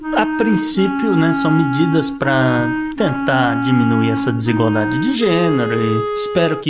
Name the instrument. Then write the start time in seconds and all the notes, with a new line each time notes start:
clarinet
0.00 D#4
0.73 C#4
2.20 D#4
2.95 C#4
4.43 D#4
5.18 G#4